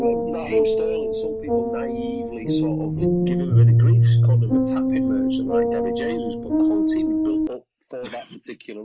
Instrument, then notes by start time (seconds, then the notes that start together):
tuba
0.00 A#3
0.50 A3
1.47 A#3
2.44 D#3
3.00 F3
3.50 A#2
4.49 C4
5.49 A#3
6.49 D#4